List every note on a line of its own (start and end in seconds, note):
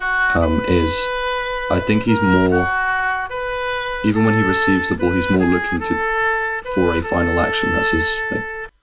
0.00 0.39 F#4
0.41 2.07 B4
2.07 2.48 A#4
2.50 3.29 F#4
3.29 4.12 B4
4.14 4.97 A4
4.99 5.38 B4
5.38 5.79 G#4
5.79 6.62 A4
6.64 7.03 B4
7.03 8.68 A4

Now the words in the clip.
um, is. I think he's more even when he receives the ball, he's more looking to for a final action. That's his like